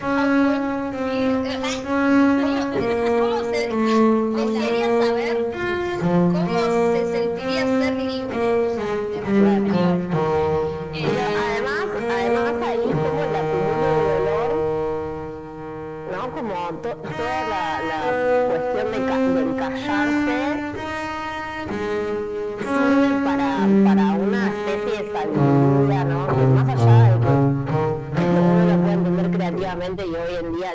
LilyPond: \new Staff \with { instrumentName = "double bass" } { \time 4/4 \tempo 4 = 65 cis'4 c'4 cis'4 ais4 | a4 ais4 f'8 f8 ais4 | c'4 ais8 gis8 g8 f8 dis4 | gis4 ais4 dis2~ |
dis2~ dis8 dis'4 b8~ | b8 c'4 d'4 dis'4 gis8~ | gis8 cis'4 g4 gis4 cis8~ | cis8 c8 ais,8 cis8 dis8 f4. | }